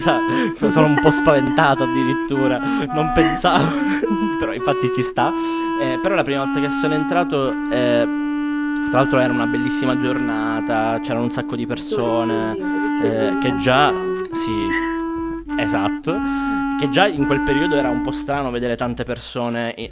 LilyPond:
\new Staff \with { instrumentName = "clarinet" } { \time 4/4 \tempo 4 = 105 e'4 d'2 e'4 | d'8 cis'8 b4 cis'8 d'8 e'4 | fis'4 e'2 cis'4~ | cis'4 d'2.~ |
d'1~ | d'4 e'4 d'4 cis'4 | fis'4 e'2 d'4 | cis'2 d'2 | }